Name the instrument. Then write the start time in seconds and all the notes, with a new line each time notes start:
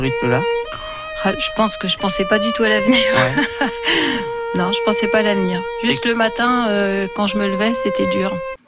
violin
0.03 A#4
0.64 D#5
1.98 D5
2.63 C5
3.29 A#4
7.27 C5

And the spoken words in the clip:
rythme-là? Je pense que je pensais pas du tout à l'avenir. Ouais. non, je pensais pas à l'avenir. Juste Et... le matin, euh, quand je me levais, c'était dur.